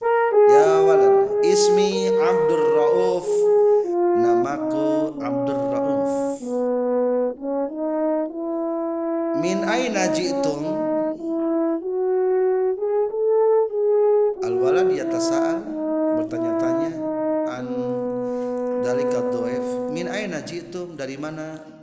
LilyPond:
\new Staff \with { instrumentName = "horn" } { \time 4/4 \tempo 4 = 94 ais'8 gis'8 g'4 gis'4 ais'4~ | ais'4 gis'4 f'4 dis'4 | cis'2 b4. cis'8 | dis'4 e'2~ e'8 dis'8 |
cis'8 dis'4 e'4 fis'4. | gis'8 a'4 gis'4 fis'4 e'8~ | e'8 dis'4 e'4 dis'4 b8~ | b1 | }